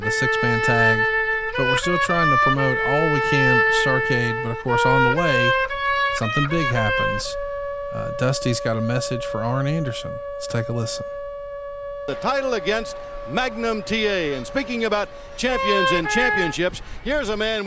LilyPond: \new Staff \with { instrumentName = "oboe" } { \time 4/4 \tempo 4 = 116 a'2. b'8 cis''8 | d''4 a'2.~ | a'4 ais'4 c''4 cis''4 | dis''8 cis''8 c''4 cis''2~ |
cis''1~ | cis''1~ | cis''1~ | cis''2 c''4 gis'4 | }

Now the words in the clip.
the six man tag, but we're still trying to promote all we can Starcade. But of course, on the way, something big happens. Uh, Dusty's got a message for Arn Anderson. Let's take a listen. The title against Magnum TA. And speaking about champions and championships, here's a man